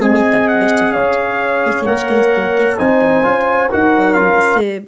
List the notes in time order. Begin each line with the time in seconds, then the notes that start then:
0.00 C4 G#4 D#5 G#5
0.48 F#5
0.91 C#4 C#5 F5
1.85 A#3 A#4 F#5
2.77 C4 D#4 C5 G#5
3.23 C#4 F4
3.70 D#4 F#4 A#4 F#5
4.13 C#4 F4 F5